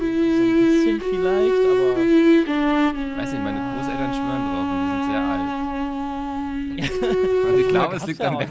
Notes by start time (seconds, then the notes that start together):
0.00 E4
1.01 F#4
1.95 E4
2.46 D4
2.94 C#4
6.89 F#4